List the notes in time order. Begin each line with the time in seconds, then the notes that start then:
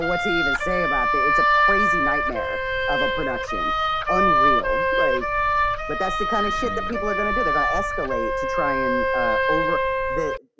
0.00 F5
0.59 D5
2.34 C5
3.47 D#5
4.05 D5
4.63 C5
5.20 D5
5.77 D#5
6.93 D5
8.08 C5